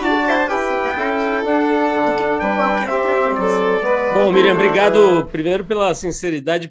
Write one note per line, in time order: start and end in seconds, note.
0.00 0.49 D4
0.00 0.47 F#4
0.00 0.27 D5
0.00 0.49 A5
0.27 0.49 C5
0.47 0.96 E4
0.47 0.94 G4
0.47 0.96 B4
0.47 1.44 G5
0.96 1.44 C#4
0.96 1.43 E4
0.96 2.40 A4
1.43 2.86 D4
1.43 1.92 D4
1.43 2.39 F#5
1.93 2.40 D3
2.39 2.88 G3
2.39 2.88 B4
2.39 2.86 G5
2.86 3.81 C4
2.86 3.35 C4
2.86 3.37 G4
2.86 3.34 E5
3.35 3.81 F#3
3.35 3.85 A4
3.35 4.30 D5
3.81 4.29 G#3
3.81 4.28 B3
3.81 4.32 B4
4.29 4.78 A3
4.29 4.53 C4
4.29 4.52 E4
4.29 4.79 C5
4.52 4.78 D4
4.52 4.76 F#4
4.77 5.27 E3
4.77 5.26 E4
4.77 5.24 G#4
4.77 5.26 B4